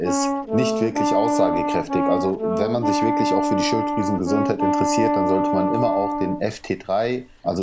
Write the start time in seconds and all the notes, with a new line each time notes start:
0.00 C#4
0.44 A3
0.91 D4
1.84 C#4
2.34 A3
2.78 D4
4.21 C#4
4.55 D4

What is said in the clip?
ist nicht wirklich aussagekräftig. Also wenn man sich wirklich auch für die Schilddrüsengesundheit interessiert, dann sollte man immer auch den FT3, also